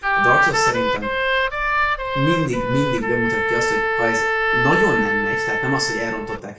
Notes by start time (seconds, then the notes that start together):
0.02 G4
0.52 A4
0.73 B4
1.01 C5
1.50 D5
1.97 C5
2.52 B4
3.01 A4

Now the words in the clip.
A Dark Souls szerintem mindig, mindig bemutatja azt, hogy ha ez nagyon nem megy, tehát nem az, hogy elrontották